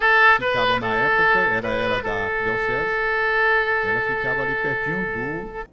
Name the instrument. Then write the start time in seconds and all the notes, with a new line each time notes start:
oboe
0.00 A4
0.40 B4
0.81 A4
1.63 B4
2.03 A4